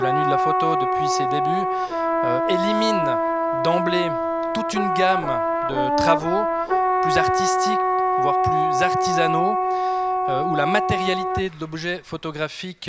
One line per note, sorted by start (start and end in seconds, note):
0.00 1.89 F#4
1.89 4.75 E4
4.75 5.23 F#4
5.24 5.72 E4
5.73 6.20 D4
6.21 6.69 E4
6.69 11.45 F#4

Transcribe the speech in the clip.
la nuit de la photo depuis ses débuts, euh, élimine d'emblée toute une gamme de travaux plus artistiques, voire plus artisanaux, euh, où la matérialité de l'objet photographique